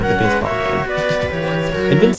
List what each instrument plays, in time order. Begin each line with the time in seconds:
0.00 cello F#3 C#4, viola A#4, clarinet F#5
0.21 cello G#3, viola B4
0.42 cello A#3 F#4, viola C#5, clarinet E5
0.86 cello B3, viola B4, clarinet D5
1.29 cello E3 G4, clarinet C#5
1.72 cello F#3 F#4, viola A#4
1.95 cello E4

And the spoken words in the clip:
at the baseball game. And Vince